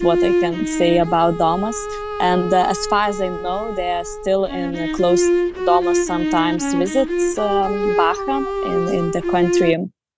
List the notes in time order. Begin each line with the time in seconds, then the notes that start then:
0.00 F4
0.51 D#4
1.04 G#4
4.48 C#4
4.74 D#4
4.98 F4
5.55 F#4
5.82 F4
6.06 D#4
6.58 C#4
6.85 D#4
7.08 F4
7.37 G4
7.63 G#4
8.16 G4
9.23 F4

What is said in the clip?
What I can say about Domas. And uh, as far as I know, they are still in close Domas sometimes visits um, Bacha in, in the country